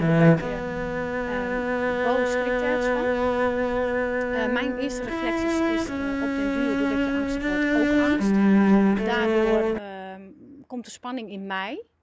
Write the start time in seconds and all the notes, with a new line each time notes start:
0.00 E3
0.40 B3
5.08 E4
5.87 C#4
7.41 D4
8.19 G3
8.98 A3